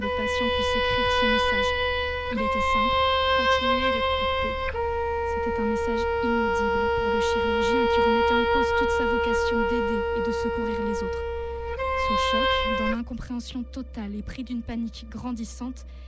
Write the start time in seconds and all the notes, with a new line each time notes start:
0.01 B4
2.36 C5
4.73 A#4
11.77 C5